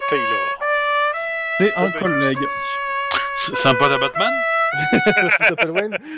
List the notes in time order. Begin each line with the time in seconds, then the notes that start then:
0.00 C#5
0.60 D5
1.13 E5
2.03 D5
2.34 C#5
3.51 B4
4.14 E5
4.71 F#5